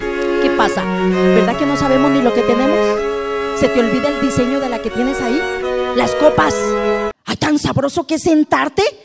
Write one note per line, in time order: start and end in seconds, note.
0.00 0.74 C#4
0.00 0.76 F4
0.00 0.75 G#4
0.00 1.12 C#5
0.75 1.50 F#3
0.75 1.48 F#4
0.75 1.10 A#4
1.10 1.48 C5
1.10 1.50 D#5
1.48 2.25 C#3
1.48 4.86 G#4
1.48 2.24 C#5
1.48 2.26 E5
2.24 2.97 G#3
2.24 2.99 C5
2.24 2.97 D#5
2.97 4.85 C#4
2.97 5.61 C#5
2.97 4.84 E5
4.88 5.60 A#3
4.88 6.38 F#4
4.88 5.62 F#5
5.60 5.98 B3
5.60 7.11 B4
5.60 6.37 D#5
5.98 6.35 A#3
6.36 7.11 G#3
6.36 7.11 G#4
6.36 7.11 E5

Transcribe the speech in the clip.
¿Qué pasa? ¿Verdad que no sabemos ni lo que tenemos? ¿Se te olvida el diseño de la que tienes ahí? Las copas. Ay, tan sabroso que sentarte